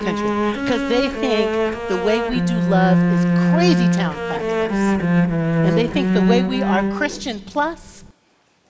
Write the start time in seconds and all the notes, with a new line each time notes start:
0.00 G#3
0.55 C#4
1.14 A3
1.73 A#3
2.34 F3
4.12 A#3
4.40 A3
4.69 G3
5.01 F3
5.28 E3
5.93 F#3
6.49 G3